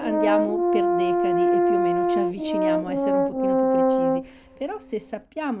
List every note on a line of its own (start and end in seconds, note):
0.00 0.47 D#4
0.47 2.34 F4
2.37 2.84 D#4
2.86 3.30 C#4
3.30 4.24 C4